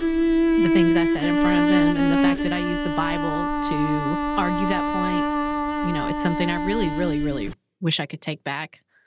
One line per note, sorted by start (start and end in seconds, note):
0.00 1.18 E4
1.20 1.95 D4
1.95 2.34 C#4
2.38 7.51 D4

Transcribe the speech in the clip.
the things I said in front of them and the fact that I use the Bible to argue that point. You know, it's something I really, really, really wish I could take back.